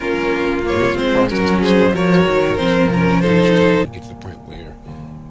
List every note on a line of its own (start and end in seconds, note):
0.00 0.98 A#3
0.00 0.63 C#4
0.00 1.30 F4
0.00 0.63 A#4
0.64 0.95 A#3
0.64 0.96 C#5
0.95 1.31 G#3
0.95 1.27 C4
0.95 1.28 C5
1.28 1.93 F#3
1.28 1.93 C#4
1.28 1.60 F#4
1.28 1.61 A#4
1.60 1.92 G#4
1.60 1.95 C5
1.93 2.26 F3
1.93 2.57 F#4
1.93 3.22 A#4
1.93 2.57 C#5
2.26 2.58 D#3
2.57 3.85 F3
2.57 2.89 C4
2.57 2.89 C5
2.92 3.23 C#4
2.92 3.21 A#4
3.21 3.85 D#4
3.21 3.85 A4
3.21 3.85 C5